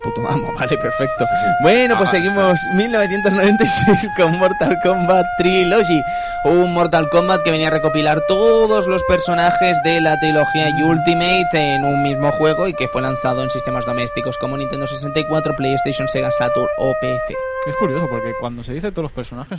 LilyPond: \new Staff \with { instrumentName = "flute" } { \time 4/4 \tempo 4 = 104 ais'4 dis''4 f''4 g''4~ | g''4 gis''4 g''4 gis''4 | f''1 | d''4 dis''4 d''4 c''4 |
f''4 g''2 f''4 | g''8 f''8 dis''4 d''2~ | d''2 dis''4 f''8 dis''8 | d''4 dis''4 c''2 | }